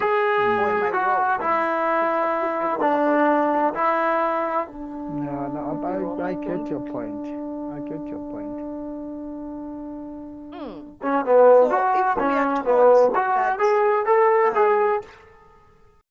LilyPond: \new Staff \with { instrumentName = "trombone" } { \time 4/4 \tempo 4 = 128 gis'2 fis'4 e'4~ | e'2 d'2 | e'2 d'2~ | d'1~ |
d'1~ | d'2.~ d'8 cis'8 | b4 fis'4 cis'4 b4 | fis'4 gis'4 a'4 gis'4 | }